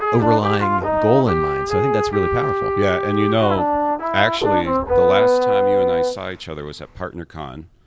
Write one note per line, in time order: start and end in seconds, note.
0.00 0.20 G#4
0.20 0.41 D4
0.43 0.60 G4
0.60 0.81 F4
0.83 1.25 D#4
1.27 1.70 G4
1.70 2.12 G#4
2.12 3.38 G4
3.40 3.50 F#4
3.50 3.57 E4
3.57 3.99 D4
3.99 4.41 E4
4.44 4.64 D4
4.64 4.85 C4
4.88 6.15 B3